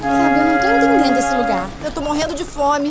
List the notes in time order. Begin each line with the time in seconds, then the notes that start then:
0.00 C#4 G#4 F5